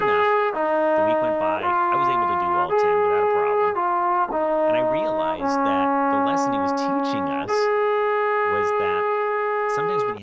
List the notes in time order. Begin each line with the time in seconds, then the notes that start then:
0.00 G#4
0.54 D#4
1.62 F4
2.69 G#4
3.75 F4
4.31 D#4
5.38 C#4
7.48 G#4